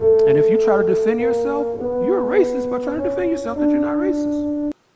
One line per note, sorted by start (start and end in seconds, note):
0.00 1.18 A3
1.18 1.78 A#3
1.80 2.97 B3
2.97 3.55 C#4
3.55 4.72 D4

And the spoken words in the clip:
And if you try to defend yourself, you're a racist by trying to defend yourself that you're not racist.